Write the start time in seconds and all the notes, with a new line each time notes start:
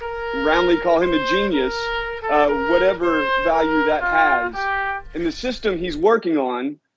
0.00 A#4
1.00 C5
1.52 A#4
2.22 A4
2.47 A#4
3.02 C5
3.52 A#4
3.99 F4
4.53 G4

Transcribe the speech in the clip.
roundly call him a genius, uh, whatever value that has. And the system he's working on